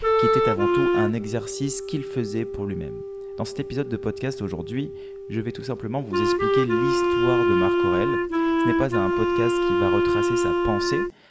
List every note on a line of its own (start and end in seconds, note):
0.02 0.56 A4
0.56 1.10 F4
1.10 6.10 G4
6.10 6.38 F4
6.38 6.66 G4
6.67 8.29 F4
8.29 8.85 E4
8.90 11.10 F4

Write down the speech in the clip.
qui était avant tout un exercice qu'il faisait pour lui-même. Dans cet épisode de podcast aujourd'hui, je vais tout simplement vous expliquer l'histoire de Marc Aurel. Ce n'est pas un podcast qui va retracer sa pensée,